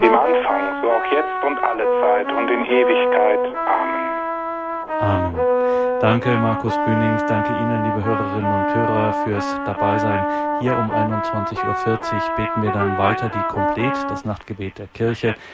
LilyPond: \new Staff \with { instrumentName = "trombone" } { \time 4/4 \tempo 4 = 135 a8 b8 cis'4 fis'2 | b4 cis'4 b2 | e'2. dis'4 | b2 cis'4 d'4~ |
d'2 cis'4 d'4~ | d'4 cis'4 d'2 | e'8 d'8 e'4 fis'4 e'4~ | e'8 fis'16 g'16 fis'4 e'8 d'8 cis'4 | }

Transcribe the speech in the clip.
Wie im Anfang, so auch jetzt und alle Zeit und in Ewigkeit. Amen. Amen. Danke, Markus Bühning. Danke Ihnen, liebe Hörerinnen und Hörer, fürs Dabeisein. Hier um 21.40 Uhr beten wir dann weiter die Komplet, das Nachtgebet der Kirche.